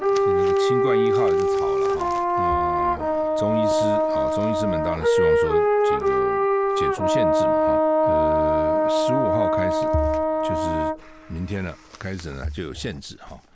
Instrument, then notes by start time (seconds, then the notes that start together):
trombone
0.00 G4
1.99 F4
2.99 D#4
5.02 A#4
5.50 G#4
6.00 G4
6.98 D#4